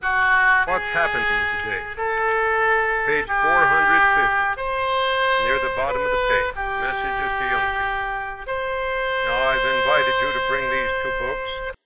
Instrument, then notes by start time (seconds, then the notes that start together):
oboe
0.02 F#4
0.66 G#4
1.97 A4
3.27 G4
4.57 C5
5.87 B4
6.55 G4
8.46 C5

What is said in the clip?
what's happening today. Page 450, near the bottom of the page, Messages to Young People. Now, I've invited you to bring these two books,